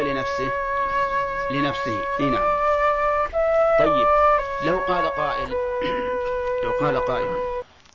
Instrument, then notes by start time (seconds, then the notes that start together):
flute
0.00 C#5
2.18 D5
3.32 E5
3.84 D5
4.38 C#5
5.49 B4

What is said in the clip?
لنفسه لنفسه. إي نعم. طيب لو قال قائل لو قال قائل